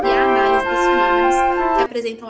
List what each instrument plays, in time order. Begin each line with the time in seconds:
0.00 bassoon E4, clarinet G4, oboe C5, flute G5
0.64 bassoon F4, clarinet F4, flute A5
1.23 flute G5
1.55 bassoon E4, flute A5
1.73 clarinet G4